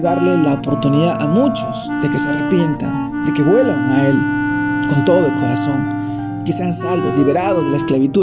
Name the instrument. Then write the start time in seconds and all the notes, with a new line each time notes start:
clarinet
0.00 C#4
0.63 A3
1.85 D4
2.79 C#4
3.09 D4
6.77 F#4
7.38 E4